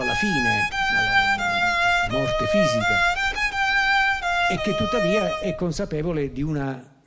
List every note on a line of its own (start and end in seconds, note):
0.00 0.71 G#5
0.71 1.38 G5
1.38 2.09 F5
2.10 2.80 D#5
2.80 3.15 F5
3.15 3.33 G5
3.35 3.51 G#5
3.51 4.21 G5
4.21 4.56 F5
4.56 5.62 D#5